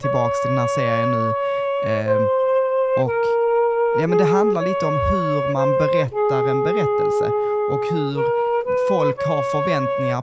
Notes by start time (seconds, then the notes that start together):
0.00 C#5
2.04 C5
3.05 A#4
4.05 G#4
4.56 C#5
5.55 C5
6.11 G#4
8.14 A#4
8.63 B4
9.15 C#5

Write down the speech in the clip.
tillbaks till den här serien nu. ehm, och Ja men det handlar lite om hur man berättar en berättelse och hur folk har förväntningar